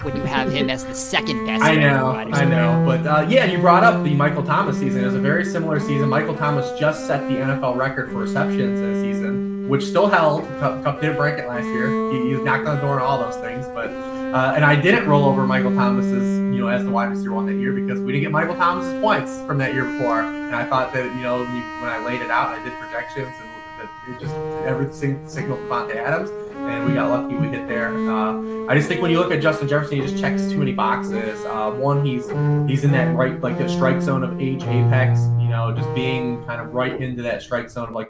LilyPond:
\new Staff \with { instrumentName = "double bass" } { \time 4/4 \tempo 4 = 52 c'4 a4 e4 f4 | g4 a8 b8 c'4 g4~ | g4 c'8 b8 a4 b4 | c'4 g2. |
c'4 d'4 dis'2~ | dis'4 dis4 gis4 cis'4 | a4 ais8 gis8 g4 gis4 | d8 e8 f4 ais,4 dis4 | }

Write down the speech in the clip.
when you have him as the second best? I know, I know, but uh, yeah, you brought up the Michael Thomas season. It was a very similar season. Michael Thomas just set the NFL record for receptions in a season, which still held. Cup, Kupp didn't break it last year. He, he knocked on the door and all those things, but uh, and I didn't roll over Michael Thomas's, you know, as the wide receiver one that year because we didn't get Michael Thomas's points from that year before. And I thought that, you know, when you when I laid it out, I did projections and that it just everything signaled Davante Adams, and we got lucky. We hit there. Uh, I just think when you look at Justin Jefferson, he just checks too many boxes. Uh, one, he's he's in that right like the strike zone of age apex you know just being kind of right into that strike zone of like